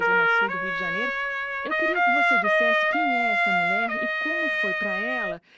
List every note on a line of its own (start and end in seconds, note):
0.00 0.48 A#4
0.48 1.70 C#5
1.70 1.94 D#5
1.94 2.43 F5
2.43 2.92 D#5
2.92 3.88 F5
3.88 5.34 D#5